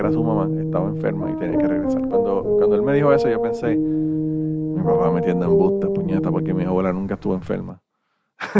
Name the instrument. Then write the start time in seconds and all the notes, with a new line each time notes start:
tuba
0.00 D#3
1.19 D#4
1.53 D4
1.83 C4
2.11 A#3
2.43 G#3
3.04 A#3
3.62 D#3
4.84 A#3
5.45 G3
6.04 D#3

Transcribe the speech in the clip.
era su mamá estaba enferma y tenía que regresar. Cuando, cuando él me dijo eso, yo pensé, mi papá metiendo en busta, puñeta, porque mi abuela nunca estuvo enferma.